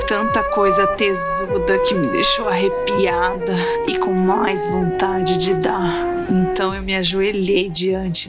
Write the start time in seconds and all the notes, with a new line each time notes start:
0.00 C#5
0.48 D5
0.98 C#5
1.47 B4
1.93 C#5
2.42 B4
3.39 A#4
3.87 F#4
4.34 G#4
4.81 F#4
5.77 F4
6.25 F#4